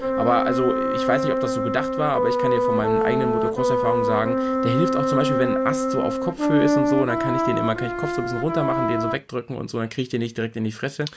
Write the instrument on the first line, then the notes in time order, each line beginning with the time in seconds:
bassoon
0.00 C4
2.12 B3
2.81 A3
3.55 B3
4.22 C4
6.38 D4
7.06 E4
7.75 F4
8.46 E4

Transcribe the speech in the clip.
Aber also ich weiß nicht, ob das so gedacht war, aber ich kann dir von meinen eigenen Motocross-Erfahrungen sagen, der hilft auch zum Beispiel, wenn ein Ast so auf Kopfhöhe ist und so, dann kann ich den immer, kann ich Kopf so ein bisschen runter machen, den so wegdrücken und so, dann kriege ich den nicht direkt in die Fresse.